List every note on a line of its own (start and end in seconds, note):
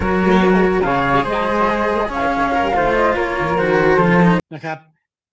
0.00 0.81 F#3
0.00 0.83 F#4
0.00 0.81 A#4
0.00 0.82 C#5
0.82 1.24 C#3
0.82 2.51 G#4
0.82 1.24 C#5
0.82 1.24 F5
1.24 2.08 G#3
1.24 2.08 C5
1.24 2.10 D#5
2.08 2.71 C#4
2.08 2.71 C#5
2.08 2.94 F5
2.54 2.74 A#4
2.73 3.15 A3
2.73 3.57 F4
2.73 3.15 C5
2.94 3.15 D#5
3.15 3.58 A#3
3.15 3.96 A#4
3.15 3.57 C#5
3.57 3.96 D#3
3.57 3.99 F#4
3.57 4.40 C5
3.96 4.38 F3
3.96 4.21 F4
3.96 4.37 A4
4.22 4.40 D#4